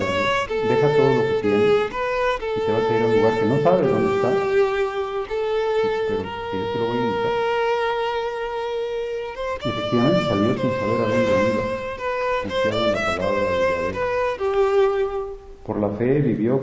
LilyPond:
\new Staff \with { instrumentName = "violin" } { \time 4/4 \tempo 4 = 125 cis''4 a'2 gis'4 | b'4 a'2. | g'2. a'4~ | a'4 ais'2.~ |
ais'2.~ ais'8 c''8 | d''2 c''2~ | c''4 b'4 c''8 d''8 e''8 c''8~ | c''4 b'4 g'2 | }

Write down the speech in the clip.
de Dios. Deja todo lo que tienes y te vas a ir a un lugar que no sabes dónde está, pero que yo te lo voy a indicar. Y efectivamente salió sin saber a dónde iba confiado en la palabra de Yahvé. Por la fe vivió